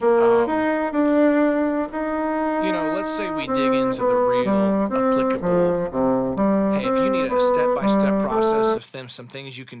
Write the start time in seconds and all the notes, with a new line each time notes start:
0.00 A#3
0.46 D#4
0.92 D4
1.92 D#4
3.46 C4
3.98 B3
4.44 G3
4.89 C4
5.41 F3
5.91 C3
6.36 G3
6.82 C4
7.28 B3
7.81 G3
8.28 A3